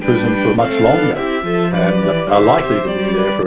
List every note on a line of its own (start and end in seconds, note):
0.00 0.56 G3
0.00 0.58 D4
0.00 0.58 B4
0.00 0.57 G5
0.56 0.85 A3
0.56 0.85 C4
0.56 1.17 A4
0.56 1.15 F5
0.85 1.15 B3
0.85 1.13 D4
1.15 1.43 C4
1.15 1.42 E4
1.15 1.45 G4
1.15 1.72 E5
1.42 2.00 F3
1.42 1.70 F4
1.42 1.71 A4
1.70 3.42 G4
1.70 2.27 B4
1.70 2.31 D5
2.00 2.27 E3
2.27 2.55 D3
2.27 3.13 C5
2.27 2.87 E5
2.57 2.85 C3
2.85 3.42 G3
2.85 3.43 D5
3.13 3.41 B4